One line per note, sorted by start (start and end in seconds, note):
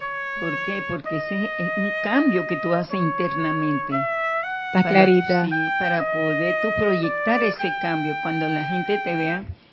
0.00 1.00 C#5
1.04 2.86 D#5
2.89 3.91 C#5
3.91 4.42 E5
4.42 5.47 F#5
5.49 5.99 G5
5.99 7.02 D#5
7.02 7.54 D5
7.58 9.41 G5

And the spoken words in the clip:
¿Por qué? Porque ese es un cambio que tú haces internamente. Está clarita. Sí, para poder tú proyectar ese cambio. Cuando la gente te vea,